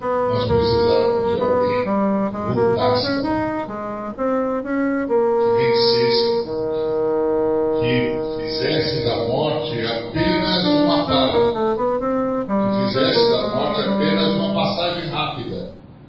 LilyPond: \new Staff \with { instrumentName = "bassoon" } { \time 4/4 \tempo 4 = 130 b4 ais2 b4 | g4 gis8 ais8 b8 cis'8 dis'4 | gis4 c'4 cis'4 ais4~ | ais2 dis2~ |
dis1~ | dis2 dis'4 d'4 | c'8 ais8 a8 b8 c'4 g4 | c'8 ais8 gis4 g2 | }